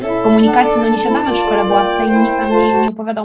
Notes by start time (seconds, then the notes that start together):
0.00 C#4 E4 A4 E5
0.41 D4 F#5
0.63 D5
0.83 A5
1.04 C4 E4
1.24 A#3 F4 D5
1.44 A3
1.66 A#3 G5
2.07 E4 C5
2.48 A3 F4 A5
2.69 F#4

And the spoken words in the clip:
komunikacji, no nie siadamy w szkole w ławce i nikt nam nie, nie opowiada o